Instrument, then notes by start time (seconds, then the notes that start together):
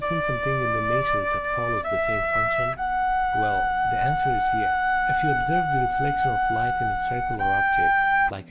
flute
0.00 D5
1.83 E5
2.76 F#5
7.38 G5